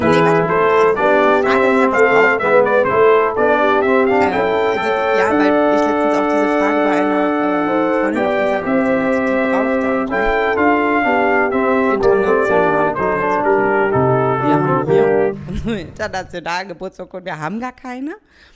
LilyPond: <<
  \new Staff \with { instrumentName = "trumpet" } { \time 4/4 \tempo 4 = 125 b'4 c''4 d''4 e''4 | f''4 e''8 d''8 c''4 d''4 | e''8 f''8 g''2 fis''4~ | fis''1~ |
fis''4 g''4 e''2~ | e''4 g''4 f''2 | e''4 d''2 c''4 | ais'4 a'2 g'4 | }
  \new Staff \with { instrumentName = "horn" } { \time 4/4 gis'4 a'4 g'2 | a'4 b'4 a'4. g'8~ | g'4 a'4 cis''4 d''4~ | d''1 |
c''4 d''4 c''2~ | c''4 a'2 g'4~ | g'2. a'4 | g'2 fis'4 d'4 | }
  \new Staff \with { instrumentName = "trombone" } { \time 4/4 e'2 d'4 c'4~ | c'4 b4 e'4 d'4 | c'8 d'8 e'4 a'2~ | a'1~ |
a'4 g'2.~ | g'4 e'4 f'4 d'4 | c'4 ais8 c'8 d'4 dis'8 d'8~ | d'4 dis'4 d'8 c'8 ais4 | }
  \new Staff \with { instrumentName = "tuba" } { \time 4/4 e4 a4 b4 c'4 | a4 gis4 a4 b4 | c'4 cis'4 a4 d'4~ | d'1 |
dis'4 b4 c'2~ | c'4 cis'4 d'4 b4 | c'4 g8 a8 ais4 fis4 | g4 c4 d4 g4 | }
>>